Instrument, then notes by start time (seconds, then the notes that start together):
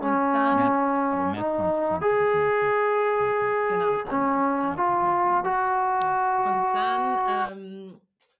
trombone
0.00 C#4
1.36 D#4
2.01 G#4
4.09 C#4
4.76 F4
5.44 F#4